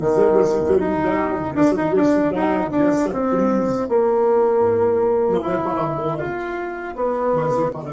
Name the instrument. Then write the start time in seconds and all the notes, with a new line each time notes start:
bassoon
0.00 D#3
0.79 D#4
1.54 D4
1.76 D#4
1.95 D4
2.34 D#4
2.70 D4
3.13 C4
3.88 A#3
5.41 E4
6.17 F4
6.95 B3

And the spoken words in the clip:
dizendo essa enfermidade, essa adversidade, essa crise, não é para a morte, mas é para